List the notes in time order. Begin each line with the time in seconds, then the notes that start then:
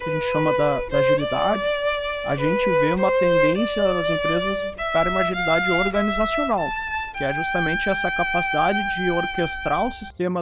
0.00 B4
0.90 C5
1.19 D5
2.37 B4
2.97 C5
3.55 D5
4.77 E5
5.33 F5
5.93 E5
6.57 A5
7.13 G5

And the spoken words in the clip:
que a gente chama da, da agilidade, a gente vê uma tendência das empresas buscarem uma agilidade organizacional, que é justamente essa capacidade de orquestrar o sistema